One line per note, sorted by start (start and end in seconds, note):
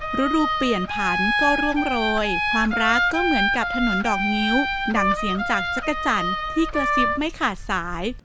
0.00 0.88 D#5
0.88 1.75 G#5
1.75 2.20 G5
2.22 2.68 G#5
2.70 3.13 F5
3.13 3.58 G5
3.59 4.04 F5
4.04 4.94 G5
4.94 5.16 D5
5.16 5.38 D#5
5.38 5.82 F5
5.82 6.72 D#5
6.73 7.18 D5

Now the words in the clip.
ฤดูเปลี่ยนผันก็ร่วงโรย ความรักก็เหมือนกับถนนดอกนิ้วดังเสียงจากจักรจันที่กระซิบไม่ขาดสาย